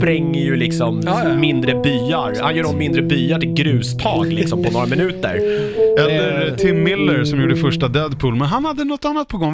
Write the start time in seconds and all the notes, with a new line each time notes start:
0.00 E3
1.22 E4
1.63 B3
2.85 E3
3.67 B2
4.11 E3
4.52 F3
4.93 F#3
5.31 G#3
5.75 A3
6.15 F#3
6.56 G3
6.96 D3
7.40 E3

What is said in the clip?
spränger ju liksom Ja, ja. mindre byar. Han gör om mindre byar till grustag liksom på några minuter. Eller Eh, Tim Miller som gjorde första Deadpool, men han hade något annat på gång.